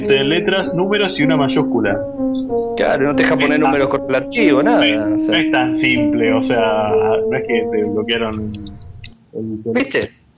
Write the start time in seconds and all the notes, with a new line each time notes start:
0.00 G#3
0.62 C#4
1.20 C4
1.87 C#4
2.16 C4
2.48 A#3
3.11 C4
3.78 C#4
4.37 D4
4.99 D#4
5.95 D4
6.24 C4
6.55 A#3
6.88 A3
7.47 A#3